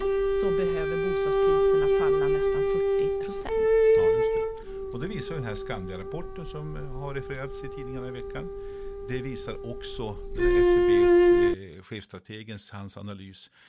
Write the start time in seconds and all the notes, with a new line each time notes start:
0.00 G4
3.48 A4
4.62 G4
10.38 F4